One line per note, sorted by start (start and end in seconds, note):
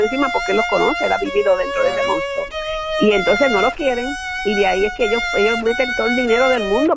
0.00 1.25 F5
1.25 2.50 C#5
2.51 3.10 D#5
3.10 3.72 F5
3.79 4.99 F#5
4.99 5.62 F5
5.65 6.27 F#5
6.27 6.56 F5
6.56 6.88 D#5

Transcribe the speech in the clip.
encima porque él los conoce, él ha vivido dentro de ese monstruo. Y entonces no lo quieren. Y de ahí es que ellos ellos meten todo el dinero del mundo